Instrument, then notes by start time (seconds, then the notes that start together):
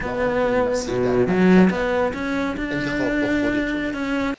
cello
0.01 B3
0.87 B2
1.27 F#3
1.70 B3
2.13 C#4
2.56 D4
3.93 C#4